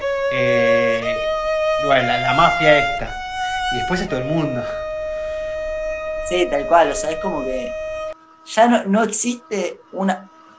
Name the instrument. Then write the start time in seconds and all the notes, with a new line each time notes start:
violin
0.00 C#5
1.01 D#5
1.98 F5
3.06 F#5
4.07 D#5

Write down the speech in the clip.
eh, bueno, la, mafia esta, y después es todo el mundo. Sí, tal cual, o sea, es como que ya no, no existe una